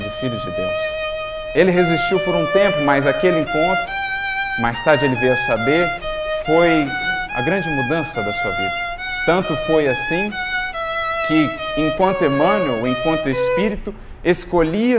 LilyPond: \new Staff \with { instrumentName = "violin" } { \time 4/4 \tempo 4 = 140 dis''1 | f''4 d''2 dis''4 | f''4 g''2 ais''4 | gis''4 f''4 dis''4 f''4 |
fis''4 gis''2 f''4~ | f''4 fis''4 dis''4 gis''4 | fis''4 e''2 dis''4 | cis''2 dis''4 b'4 | }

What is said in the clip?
de filhos de Deus. Ele resistiu por um tempo, mas aquele encontro, mais tarde ele veio saber, foi a grande mudança da sua vida. Tanto foi assim que, enquanto Emmanuel, enquanto espírito, escolhia